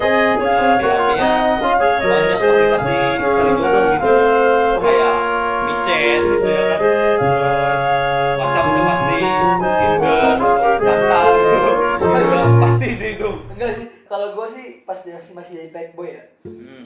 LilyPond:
<<
  \new Staff \with { instrumentName = "flute" } { \time 4/4 \tempo 4 = 150 gis''4 f''4 fis''2 | f''4 dis''2 f''4~ | f''4 fis''4 f''2 | cis''1 |
dis''2 f''2~ | f''4 gis''2 ais''4 | gis''4 fis''4 f''4 dis''4 | f''8 dis''8 cis''4 c''8 ais'4. | }
  \new Staff \with { instrumentName = "clarinet" } { \time 4/4 dis''4 cis''2 dis''4~ | dis''8 cis''4. c''4 cis''4 | gis'4 ais'4 c''2 | ais'2. f'4 |
cis''4 c''4 cis''2~ | cis''1 | c''4 ais'4 gis'8 ais'8 c''4~ | c''4. ais'8 a'4 f'4 | }
  \new Staff \with { instrumentName = "trombone" } { \time 4/4 gis'2 fis'8 f'8 dis'4 | f'8 gis'8 ais'4 gis'2 | cis'2 c'2 | f'2. ais'4~ |
ais'4 gis'2.~ | gis'4 f'2 fis'4 | dis'4 cis'8 dis'8 f'8 g'8 gis'8 fis'8 | f'2 dis'8 cis'4. | }
  \new Staff \with { instrumentName = "tuba" } { \time 4/4 c'4 cis'8 c'8 ais4 c'4 | cis'4 fis4 gis4 cis4 | cis'8 c'8 ais4 a2 | ais2.~ ais8 gis8 |
fis4 gis4 cis2~ | cis4. dis8 f8 cis8 fis8 f8 | fis8 gis8 ais8 c'8 cis'4 gis4 | a4 ais4 f4 ais,4 | }
>>